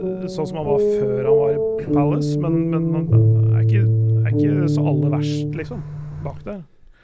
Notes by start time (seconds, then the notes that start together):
0.00 F#3
0.64 G#3
1.23 A3
1.86 D3
2.45 E3
3.09 A2
4.31 D3